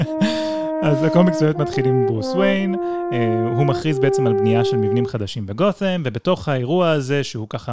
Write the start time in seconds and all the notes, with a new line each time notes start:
0.00 D#4
1.53 F4
1.72 G4
2.15 C4
2.58 F4
3.85 G4